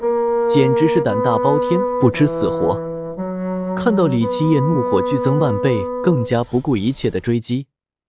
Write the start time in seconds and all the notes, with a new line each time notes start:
0.00 A#3
1.05 B3
2.12 E3
3.16 F#3
4.19 B3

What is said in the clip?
简直是胆大包天，不知死活。看到李七夜怒火剧增万倍，更加不顾一切的追击，